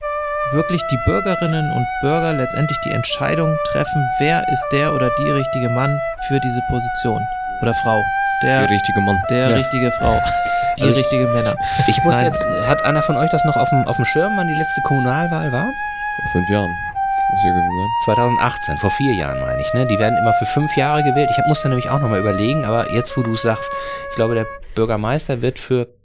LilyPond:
\new Staff \with { instrumentName = "flute" } { \time 4/4 \tempo 4 = 78 d''4 e''4 fis''4 e''4 | d''4 fis''4 d''4 e''4 | fis''2 g''2 | e''4 f''4 d''4 g''4 |
dis''4 f''4 g''2 | gis''2 g''4 ais''4 | gis''4 dis''4 f''8 fis''16 gis''16 fis''8 f''8 | dis''2 cis''2 | }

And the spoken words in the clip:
wirklich die Bürgerinnen und Bürger letztendlich die Entscheidung treffen, wer ist der oder die richtige Mann für diese Position oder Frau. Der, die richtige Mann. Der ja. richtige Frau. Die also richtige ich, Männer. Ich muss Nein. jetzt, hat einer von euch das noch auf dem, auf dem Schirm, wann die letzte Kommunalwahl war? Vor fünf Jahren. Muss ja gewesen sein. 2018, vor vier Jahren meine ich, ne? Die werden immer für fünf Jahre gewählt. Ich muss da nämlich auch nochmal überlegen, aber jetzt, wo du sagst, ich glaube, der Bürgermeister wird für